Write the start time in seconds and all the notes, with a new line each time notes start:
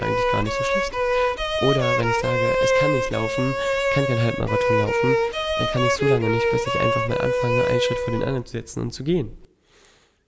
0.00 B4
0.45 C#5
0.92 B4
1.37 D#5
1.80 C#5
2.00 A#4
2.22 C5
3.11 C#5
4.47 B4
4.85 A#4
5.32 D#5
5.76 C#5
5.98 G#4
6.21 A#4
6.64 C#5
7.08 B4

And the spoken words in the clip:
eigentlich gar nicht so schlecht. Oder wenn ich sage, ich kann nicht laufen, kann kein Halbmarathon laufen, dann kann ich so lange nicht, bis ich einfach mal anfange, einen Schritt vor den anderen zu setzen und zu gehen.